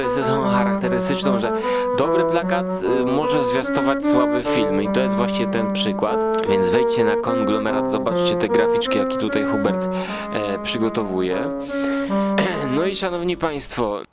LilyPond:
\new Staff \with { instrumentName = "bassoon" } { \time 4/4 \tempo 4 = 149 b8 a8 g4 fis4 g8 a8 | b4 e4 fis4 b,4 | b4 cis'4 d'4 d4 | g2. a4 |
ais2 c'4 c4 | f4 ais4 c'4 cis'4 | fis4 gis2. | cis4 cis'4 g4 gis4 | }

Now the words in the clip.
jest tą charakterystyczną, że dobry plakat y, może zwiastować słaby film. I to jest właśnie ten przykład. Więc wejdźcie na konglomerat, zobaczcie te graficzki, jakie tutaj Hubert e, przygotowuje. No i szanowni państwo,